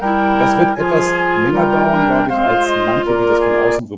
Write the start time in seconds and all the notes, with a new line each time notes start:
0.00 G3 E4 A#4 G5
0.74 F3 F4 G#4 G#5
1.51 G3 A#4 G5
1.90 D4
2.29 G#3 C4 C5 F5
2.46 F4
2.65 D#5
3.04 A#3 A#4 D5
3.39 G#4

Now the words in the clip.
Und das wird etwas länger dauern, glaube ich, als manche, die das von außen so